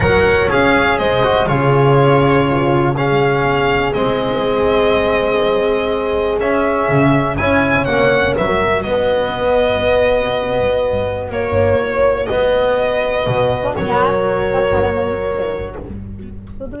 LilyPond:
<<
  \new Staff \with { instrumentName = "violin" } { \time 4/4 \tempo 4 = 122 fis''4 f''4 dis''4 cis''4~ | cis''2 f''2 | dis''1~ | dis''4 e''2 gis''4 |
fis''4 e''4 dis''2~ | dis''2. cis''4~ | cis''4 dis''2. | cis''1 | }
  \new Staff \with { instrumentName = "horn" } { \time 4/4 cis''2 c''4 gis'4~ | gis'4 f'4 gis'2~ | gis'1~ | gis'2. cis''4~ |
cis''4 b'16 ais'8. b'2~ | b'2. cis''4~ | cis''4 b'2. | ais'1 | }
  \new Staff \with { instrumentName = "trombone" } { \time 4/4 ais'4 gis'4. fis'8 f'4~ | f'2 cis'2 | c'1~ | c'4 cis'2 e'4 |
cis'4 fis'2.~ | fis'1~ | fis'1~ | fis'1 | }
  \new Staff \with { instrumentName = "double bass" } { \time 4/4 fis4 cis'4 gis4 cis4~ | cis1 | gis1~ | gis4 cis'4 cis4 cis'4 |
ais4 fis4 b2~ | b2. ais4~ | ais4 b2 b,4 | fis1 | }
>>